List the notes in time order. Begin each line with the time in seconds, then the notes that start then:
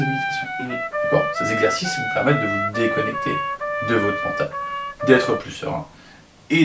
0.00 G5
0.45 F#5
0.68 E5
0.92 D5
1.34 E5
1.83 F#5
2.27 E5
2.73 D5
3.12 C#5
3.59 D5
4.51 C#5
5.00 D5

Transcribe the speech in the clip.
de méditation. Mhm. D'accord? Ces exercices vous permettent de vous déconnecter de votre mental, d'être plus serein, et